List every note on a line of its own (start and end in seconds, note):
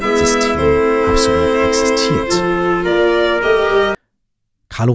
0.00 0.58 G#3
0.00 0.58 B3
0.00 2.27 E4
0.00 0.56 E5
0.56 2.28 A3
0.56 2.26 C4
0.56 2.83 C5
2.26 2.85 F3
2.26 3.40 F4
2.26 2.83 A4
2.83 3.41 A#3
2.83 3.95 A#4
2.83 3.41 D5
3.42 3.69 A3
3.42 3.95 G4
3.42 3.95 D#5
3.69 3.95 G3